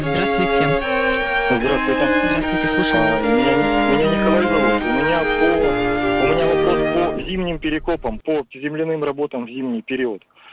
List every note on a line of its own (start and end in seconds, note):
0.00 0.82 C#4
0.00 0.82 G#4
0.00 1.60 C#5
0.00 0.80 F5
0.80 1.21 C4
0.80 1.63 A#4
0.80 1.60 G5
1.21 1.61 A#3
1.60 2.00 C4
1.60 3.22 D#4
1.60 2.40 C5
1.60 2.40 G#5
2.00 2.40 D4
2.40 3.21 D#4
2.40 4.40 A#4
2.40 3.21 G5
3.21 3.60 A#3
3.21 4.00 D4
3.21 4.03 F5
3.60 4.00 G#3
4.00 4.42 G3
4.00 5.60 D#4
4.00 4.41 D#5
4.40 4.81 G#3
4.40 4.80 C5
4.40 4.79 F5
4.79 5.61 A#3
4.79 5.21 A#4
4.79 5.59 G5
5.22 6.01 G#4
5.62 6.39 A#2
5.62 6.41 D4
5.62 6.40 F5
6.01 7.21 G4
6.39 7.19 D#3
6.39 7.21 A#3
6.39 7.20 D#5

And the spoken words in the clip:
Здравствуйте. Здравствуйте. Здравствуйте, слушаем а, вас. Меня, меня Николай зовут. У меня по у меня вопрос по зимним перекопам, по земляным работам в зимний период.